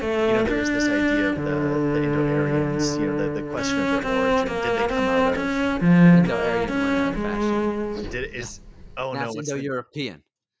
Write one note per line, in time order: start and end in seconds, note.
0.00 0.44 A3
0.48 1.36 D4
1.36 3.58 D3
3.58 4.02 C#4
4.02 4.46 C4
4.46 4.89 A#3
4.89 5.34 C4
5.35 5.80 C#4
5.80 6.25 F3
6.26 6.68 A#3
6.68 7.13 C#4
7.15 8.03 G#3